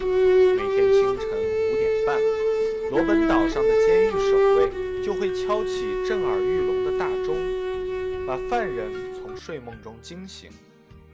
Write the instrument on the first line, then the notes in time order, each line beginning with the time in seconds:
viola
0.00 F#4
0.57 G4
1.17 A4
2.94 E4
3.52 A4
4.10 G4
4.72 F#4